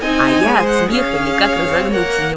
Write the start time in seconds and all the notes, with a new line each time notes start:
0.00 C4 D#4 D#5 G#5
0.44 G#3 G#4 C#5
0.56 C5
0.66 F#5
0.88 C#4 C#5 F5
1.70 C4
1.90 A#3 A#4 F#5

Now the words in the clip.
а я от смеха никак разогнуться не